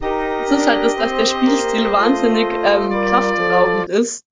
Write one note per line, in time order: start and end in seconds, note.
0.00 0.48 D#4
0.00 1.94 G4
0.00 0.98 A#4
0.00 2.90 D#5
0.48 0.96 D4
0.96 1.44 C4
0.96 2.91 C5
1.45 1.93 A#3
1.94 2.90 A3
1.94 3.87 F4
2.90 3.37 G3
2.90 3.37 A#4
2.90 3.86 D5
3.37 3.85 F3
3.37 3.85 A4